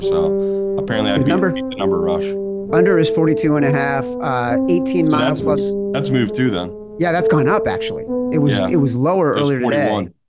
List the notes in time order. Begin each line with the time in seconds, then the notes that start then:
0.00 G3
0.88 C4
1.78 G3
2.69 A3
3.58 B3
4.48 C4
5.38 G3
6.26 G#3
7.18 A3
8.07 B3